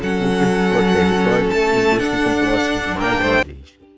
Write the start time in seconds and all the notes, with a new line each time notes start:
0.00 F#3 C#4 A4 F#5
1.49 A3 A5
1.98 D4 F#5
2.97 A#3 A#4 G5
3.20 A3 C5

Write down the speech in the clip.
Cooper protege Todd e os dois ficam próximos mais uma vez.